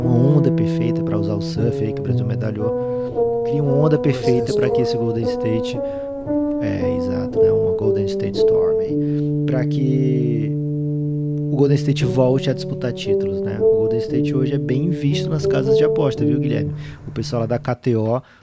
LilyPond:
\new Staff \with { instrumentName = "tuba" } { \time 4/4 \tempo 4 = 115 e2. cis4 | b,4 b4 ais4 b4 | ais8 gis8 ais4 b4 cis'4 | d'4 b4 a4 g4 |
a4 d2.~ | d2. fis4~ | fis4 g4 a4 d4~ | d4 fis8 g8 a4 d4 | }